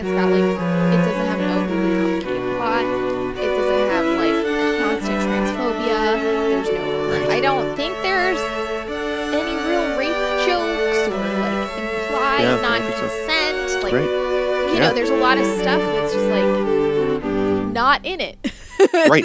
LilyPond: <<
  \new Staff \with { instrumentName = "violin" } { \time 4/4 \tempo 4 = 108 cis''1 | b'2 d''4 e''4 | fis''4 e''8 fis''16 g''16 e''2 | d''2 e''2 |
fis''2 g''4 fis''4 | e''1 | fis''4 d''2 cis''4 | d''4 b'4 a'4 g'4 | }
  \new Staff \with { instrumentName = "violin" } { \time 4/4 ais'4 b'2 ais'4 | fis'2 b'4. a'8~ | a'4 b'4 a'2~ | a'2 cis''2 |
d''1~ | d''4 cis''2.~ | cis''4 b'2 a'4~ | a'4. g'4 fis'8 d'4 | }
  \new Staff \with { instrumentName = "viola" } { \time 4/4 fis'4 gis'4 cis'8 d'8 e'4 | d'2 fis'4 e'4 | d'8 cis'8 d'2 cis'4 | fis'2 a'2~ |
a'2 g'4 a'4 | b'4 a'2. | fis'2. e'4 | d'2~ d'8 c'8 b4 | }
  \new Staff \with { instrumentName = "cello" } { \time 4/4 fis4 f4 fis2 | b,2 b4 cis'4 | d'4 g4 a2 | d2 a2 |
d'4 cis'4 b4 a4 | g4 a2. | ais4 b2 a8 g8 | fis8 d8 g4 d4 g,4 | }
>>